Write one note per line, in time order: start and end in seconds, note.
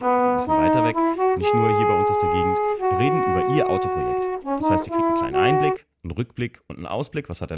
0.01 0.46 B3
0.46 0.91 D#4
0.91 1.15 E4
1.15 1.38 F#4
1.40 2.77 G#4
2.77 4.38 F#4
4.41 4.60 C#4
4.60 4.83 D#4
4.87 5.29 E4
5.29 5.75 F#4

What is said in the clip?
ein bisschen weiter weg, nicht nur hier bei uns aus der Gegend, reden über ihr Autoprojekt. Das heißt, ihr kriegt einen kleinen Einblick, einen Rückblick und einen Ausblick, was hat er